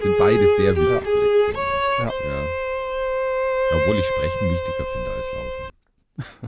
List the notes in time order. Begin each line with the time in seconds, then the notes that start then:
0.00 G#4
0.75 G4
1.05 G#4
1.54 C#5
2.08 C5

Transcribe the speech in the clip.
sind beides sehr wichtige Ja. Lektionen. Ja. Ja. Obwohl ich Sprechen wichtiger finde als Laufen.